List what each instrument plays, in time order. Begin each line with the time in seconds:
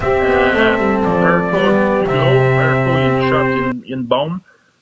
0.00 double bass C4, cello C4, horn G4, trumpet E5
0.26 double bass B3
0.52 double bass A3, horn A4
0.77 double bass G3
1.04 double bass F3, trumpet D5
1.53 double bass G3, cello B3, horn G4
2.06 double bass C3, cello C4, trumpet E5
3.21 trumpet C5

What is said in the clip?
Euh, Perico plus gros. Perico, il y a une shot, il y a une, bombe.